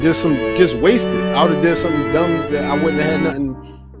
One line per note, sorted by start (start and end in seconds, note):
0.00 0.83 A3
0.00 0.81 E4
0.00 3.32 A4
0.00 0.80 C#5
0.81 1.66 F#3
0.81 1.65 F#4
0.81 1.66 D5
1.66 2.48 C#3
1.66 2.47 E4
1.66 2.50 E5
2.47 3.31 F#3
2.47 2.89 D4
2.47 3.32 F#5
2.92 3.32 C#4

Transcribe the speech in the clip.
Just some just waste it. I would have did something dumb that I wouldn't have had nothing